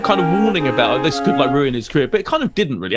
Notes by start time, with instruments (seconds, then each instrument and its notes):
0.00 cello A#3, clarinet C#4 A#4, flute G5
0.54 cello C4, clarinet D#4 G#4, flute G#5
1.09 cello C#4, clarinet C#4, flute F5